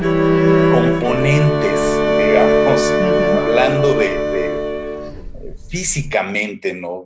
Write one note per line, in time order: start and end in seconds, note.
0.00 1.03 E3
0.00 1.03 G3
0.00 1.02 E4
0.00 1.03 C#5
1.03 5.14 D3
1.03 5.10 A3
1.03 5.10 F#4
1.03 5.10 D5